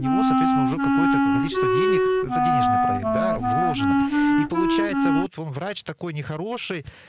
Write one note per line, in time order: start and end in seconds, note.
0.00 0.74 C4
0.74 1.49 C#4
1.51 2.26 F#4
2.26 3.00 B3
3.00 3.38 A3
3.39 3.74 B3
3.74 4.09 C#4
4.09 4.46 D4
4.51 4.88 E4
4.88 5.25 C#4